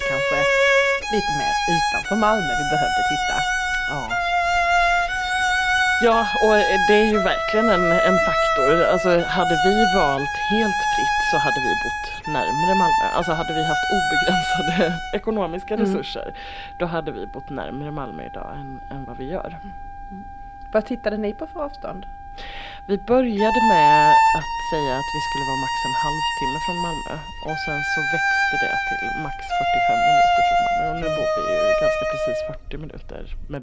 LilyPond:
\new Staff \with { instrumentName = "violin" } { \time 4/4 \tempo 4 = 59 cis''4 gis''4 fis''2 | f''4 fis''4 gis''4 e''4~ | e''4 fis''4 gis''2 | a''4 fis''2 g''4~ |
g''1~ | g''2. a''4 | ais''2. g''4~ | g''4 f''4. dis''4. | }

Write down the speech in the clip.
kanske lite mer utanför Malmö vi behövde titta. Ja. Ja, och det är ju verkligen en, en faktor. Alltså hade vi valt helt fritt så hade vi bott närmre Malmö. Alltså hade vi haft obegränsade ekonomiska resurser då hade vi bott närmre Malmö idag än, än vad vi gör. Vad tittade ni på för avstånd? Vi började med att säga att vi skulle vara max en halvtimme från Malmö och sen så växte det till max 45 minuter från Malmö och nu bor vi ju ganska precis 40 minuter med